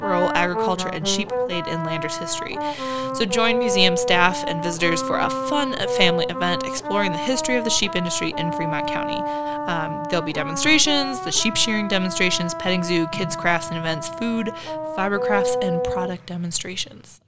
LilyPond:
\new Staff \with { instrumentName = "trombone" } { \time 4/4 \tempo 4 = 119 d'4 a8 fis8 g8 b8 e'4~ | e'4 d'8 c'4 b4.~ | b8 d'4 c'2 b8~ | b8 c'4 d'4 dis'4 e'8~ |
e'8 d'2.~ d'8~ | d'8 cis'4 fis'4 e'4.~ | e'1~ | e'4 dis'4 b2 | }